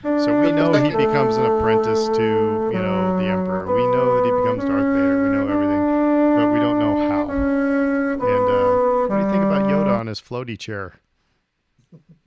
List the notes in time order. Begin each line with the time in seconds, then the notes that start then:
0.03 D4
0.92 A3
2.72 F#3
3.65 B3
4.56 C#4
5.46 D4
7.26 C#4
8.19 B3
9.08 G3